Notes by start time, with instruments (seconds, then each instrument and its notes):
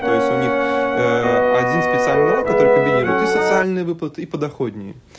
0.00 tuba A#3, trombone C#4, horn C#5, trumpet F#5
1.22 tuba B3, trombone F#4, horn B4, trumpet D#5
2.12 tuba A3
2.44 tuba G#3, trombone B3, trumpet E5
3.03 tuba F#3, trombone C#4, horn A4, trumpet F#5
3.35 trombone D#4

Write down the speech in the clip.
То есть у них э, один специальный налог, который комбинирует и социальные выплаты, и подоходные.